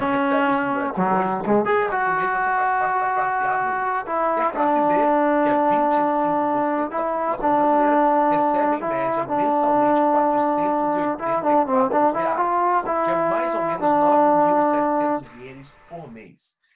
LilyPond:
\new Staff \with { instrumentName = "trombone" } { \time 4/4 \tempo 4 = 126 cis'2 fis4 gis8 gis'8 | fis'1~ | fis'8 e'4 d'2~ d'8~ | d'2~ d'8 e'4 d'8~ |
d'2~ d'8 e'4 d'8~ | d'2.~ d'8 e'8 | d'8 c'8 d'8 e'8 f'4 e'4~ | e'4 d'2. | }